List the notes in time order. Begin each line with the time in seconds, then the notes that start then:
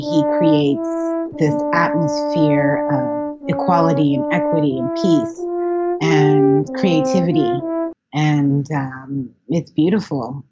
0.00 D4
0.66 E4
1.33 D4
3.40 C#4
4.06 D4
4.69 E4
5.37 F4
5.99 G4
6.66 C4
7.29 F4
7.59 E4